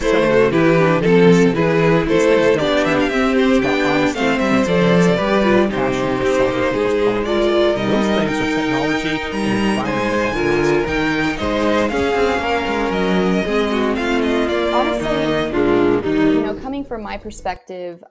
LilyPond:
<<
  \new Staff \with { instrumentName = "violin" } { \time 4/4 \tempo 4 = 116 c''4 b'4 a'4 b'4 | c''4 d''8 e''16 f''16 e''8 c''8 g''4 | f''8 e''8 d''2 c''4~ | c''2 d''4 dis''4 |
g''2 ais''4 gis''4~ | gis''4 g''4 dis''4 f''4~ | f''4 dis''2 f''8 dis''8 | d''4 dis''4 f'4 dis'4 | }
  \new Staff \with { instrumentName = "violin" } { \time 4/4 e'8 fis'8 g'4 a'4 gis'4 | a'4 g'2. | c''2 b'4 g'4~ | g'4 gis'4 ais'2~ |
ais'2. c''4 | ais'2 c''4 gis'4 | ais'2 gis'8 fis'8 f'4~ | f'4 dis'4 d'4 dis'4 | }
  \new Staff \with { instrumentName = "viola" } { \time 4/4 a4 e'8 d'8 c'4 e'4~ | e'4 d'4 c'4 d'4 | c'4 a'4 g'8 f'8 dis'4~ | dis'2 f'4 dis'4~ |
dis'1 | f'4 dis'2 cis'4~ | cis'2 c'2 | ais2 gis4 g4 | }
  \new Staff \with { instrumentName = "cello" } { \time 4/4 a4 e4 f4 e4 | a4 b4 c'4 b4 | a8 g8 f4 g4 c4 | c'8 ais8 gis2 g4 |
dis'2 g4 gis4 | d4 dis4 gis4 cis'8 c'8 | ais8 gis8 fis4 gis4 a4 | ais4 dis4 ais,4 dis4 | }
>>